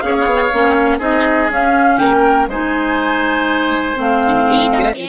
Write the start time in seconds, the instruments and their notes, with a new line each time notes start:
0.00 bassoon C#4, clarinet G#4, oboe C#5, flute F5
0.25 bassoon B3
0.53 bassoon A#3, clarinet C#4
0.98 bassoon C4, clarinet D#4, oboe G#4, flute D#5
1.49 bassoon C#4, clarinet C#4, flute F5
1.98 bassoon A#3, oboe A#4, flute G5
2.47 bassoon G#3, clarinet D#4, oboe C5, flute G#5
3.94 bassoon A3, clarinet C4, flute F5